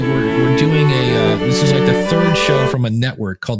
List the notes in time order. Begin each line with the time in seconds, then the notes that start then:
0.00 A2 C#4 E4 A4
0.70 D3 D4 F#4
1.04 E3 G4
1.37 F#3 A4 D5
2.04 G3 G4 B4
2.38 A3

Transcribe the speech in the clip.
We're we're doing a uh, this is like the third show from a network called